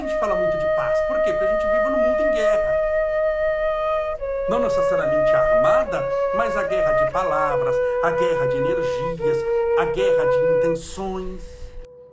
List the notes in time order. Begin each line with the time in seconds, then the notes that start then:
0.00 D#5
4.18 C#5
5.00 D#5
5.84 C#5
6.67 D#5
7.11 C#5
7.49 B4
9.19 A#4
9.97 B4